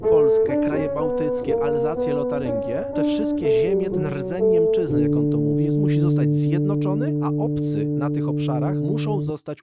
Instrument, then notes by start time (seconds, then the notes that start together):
tuba
0.02 A3
0.48 D4
0.74 C#4
0.97 B3
1.48 A#3
1.95 B3
2.45 C#4
2.92 D4
3.42 A3
3.66 G3
3.92 F#3
4.38 A3
4.89 D3